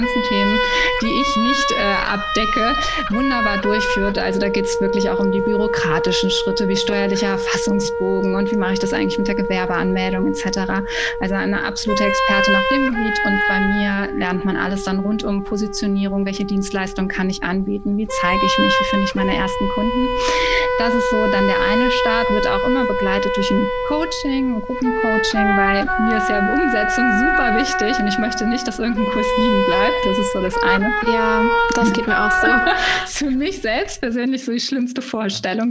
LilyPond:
\new Staff \with { instrumentName = "oboe" } { \time 4/4 \tempo 4 = 58 b'4 cis''4 dis''4 cis''8 b'8 | ais'1~ | ais'2.~ ais'8 c''8~ | c''8 gis'4 g'2~ g'8~ |
g'4. c''4 b'4.~ | b'1 | a'8 g'8 fis'2. | b'4. ais'16 gis'16 ais'4 fis'4 | }